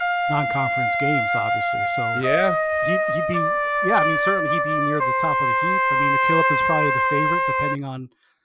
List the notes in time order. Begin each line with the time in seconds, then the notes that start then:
0.00 F5
2.22 D#5
3.33 D5
4.99 C5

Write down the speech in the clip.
non-conference games, obviously. So yeah, he'd, he'd be yeah. I mean, certainly he'd be near the top of the heap. I mean, McKillop is probably the favorite, depending on